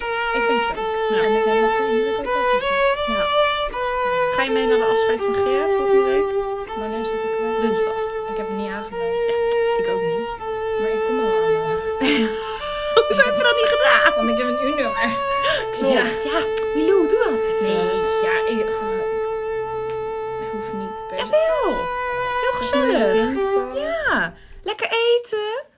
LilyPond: \new Staff \with { instrumentName = "violin" } { \time 4/4 \tempo 4 = 81 ais'4 a'2 b'8 cis''8 | d''4 b'4 a'4 g'4~ | g'4 a'2. | ais'2 a'2~ |
a'4 d''2. | cis''4 a'2.~ | a'1~ | a'4 b'2 a'8 g'8 | }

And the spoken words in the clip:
Ik denk het ook. Ja. En ik denk dat zijn indruk ook wel goed is. Ja. Ja. Ga je mee naar de afscheid van Ger volgende week? Wanneer is dat ook weer? Dinsdag. Ik heb me niet aangemeld. Ik ook niet. Maar ik kom me wel aanmelden. Hoezo heb je dat niet gedaan? Want ik heb een uurnummer. Klopt. Ja, Milou, doe dan even. Nee, ja, ik, ik, ik hoef niet per se. Jawel. Heel gezellig. Dinsdag. Ja, lekker eten.